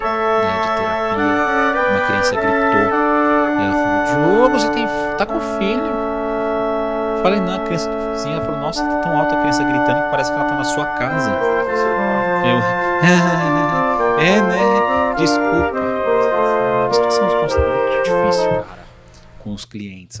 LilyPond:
<<
  \new Staff \with { instrumentName = "clarinet" } { \time 4/4 \tempo 4 = 103 e''2 fis''4 g''4 | a''4 fis''2.~ | fis''4 e''2.~ | e''2. fis''4~ |
fis''2. g''4 | a''1 | g''4 ais''4 f''4 dis''4~ | dis''4 d''4 c''2 | }
  \new Staff \with { instrumentName = "flute" } { \time 4/4 cis''2 d''2 | e''4 d''4 a'2~ | a'1~ | a'1~ |
a'2. c''4~ | c''2. d''4~ | d''8 c''8 d''4 ais'4 c''4~ | c''4 ais'2 a'4 | }
  \new Staff \with { instrumentName = "trombone" } { \time 4/4 a'2. b'4 | a'2 d'2~ | d'4 cis'2.~ | cis'2. d'4~ |
d'2. e'4 | f'1~ | f'2~ f'8 g'4. | f'2 g'4 f'8 dis'8 | }
  \new Staff \with { instrumentName = "bassoon" } { \time 4/4 a2 d'8 cis'8 b4 | cis'4 d'2 d4~ | d4 a2.~ | a2. d'4~ |
d'2. c'8 ais8 | a8 g8 f4 f'8 e'8 d'8 c'8 | ais8 a8 ais8 c'8 d'4 c'8 ais8 | a4 ais4 dis4 f4 | }
>>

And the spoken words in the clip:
né, de terapia e uma criança gritou. E ela falou: Diogo, você tem, tá com filho? Falei, não, a criança do vizinho. Ela falou: Nossa, tá tão alto a criança gritando que parece que ela tá na sua casa. Parece dentro do seu quarto. Eu, é, né? Desculpa. Uma situação. Uma situação muito difícil, cara, com os clientes,